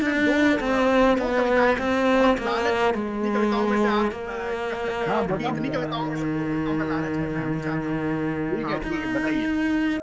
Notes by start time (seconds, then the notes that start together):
0.00 D4
0.59 C4
1.18 B3
1.78 C4
2.37 A#3
2.94 G#3
4.11 A#3
5.29 D#3
8.82 D#4